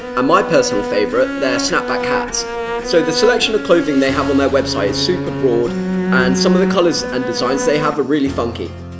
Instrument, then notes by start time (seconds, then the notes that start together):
cello
0.00 B3
1.12 C#4
1.71 B3
2.28 A#3
2.83 B3
3.43 C#4
4.53 C#3
5.66 F#3
6.79 B3